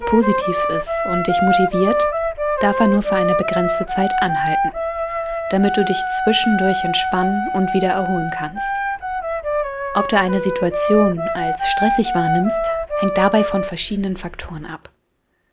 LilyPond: \new Staff \with { instrumentName = "flute" } { \time 4/4 \tempo 4 = 140 ais'8 c''8 d''4 e''4 f''4 | d''4 e''8 d''8 c''4 d''4 | e''4 fis''4 g''4 e''4~ | e''4 fis''2.~ |
fis''1 | g''4 fis''8 e''8 d''8 cis''4. | b'4 d''4 e''8 fis''8 g''4 | fis''4 e''4 d''2 | }